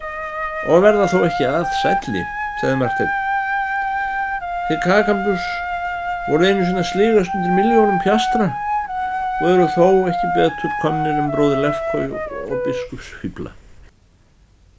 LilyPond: \new Staff \with { instrumentName = "flute" } { \time 4/4 \tempo 4 = 149 dis''2 f''2 | g''4 gis''2 g''4~ | g''2. f''4~ | f''1~ |
f''2 g''2 | fis''4 gis''4 fis''2~ | fis''4 f''4 gis''4 fis''4 | e''2 dis''8 cis''8 b'4 | }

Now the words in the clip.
og verða þó ekki að sætli, segði Martin. Þeir kakambjús voru einu sinna sligast undir miljónum pjastra og eru þó ekki betur komnir en bróði Lefkói og biskupsfýbla.